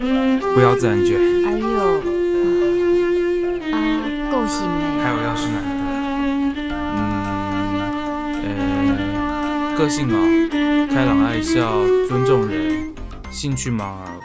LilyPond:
\new Staff \with { instrumentName = "viola" } { \time 4/4 \tempo 4 = 149 c'4 g'4 f'2 | g'4 f'2.~ | f'4 dis'4 d'2~ | d'2 cis'2~ |
cis'16 d'2.~ d'8.~ | d'4~ d'16 cis'4 d'4.~ d'16~ | d'4 e'4 d'4 cis'4 | dis'8 e'8 fis'4 g'4 dis'4 | }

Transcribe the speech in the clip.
不要自然卷。哎呦，啊，个性嘞？还有要是男的，嗯，呃，个性哦，开朗爱笑，尊重人，兴趣嘛，